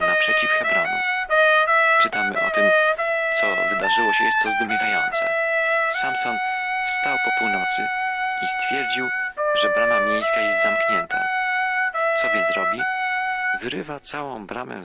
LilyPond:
\new Staff \with { instrumentName = "trumpet" } { \time 4/4 \tempo 4 = 141 dis''4. e''8 fis''4 dis''4 | e''4 fis''8 e''8 dis''4 e''4~ | e''4 a''4. g''8 fis''4 | e''2 fis''2~ |
fis''1~ | fis''2 d''2 | e''2 fis''2 | e''2 fis''2 | }